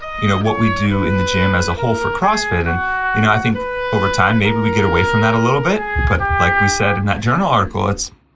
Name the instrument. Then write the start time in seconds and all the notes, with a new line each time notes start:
oboe
0.00 D#5
0.44 C#5
0.90 B4
1.77 A#4
2.21 G#4
2.64 F#4
3.54 B4
4.43 A#4
5.76 G#4
6.18 G4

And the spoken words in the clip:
you know what we do in the gym as a whole for CrossFit. And you know, I think over time maybe we get away from that a little bit, but like we said in that journal article, it's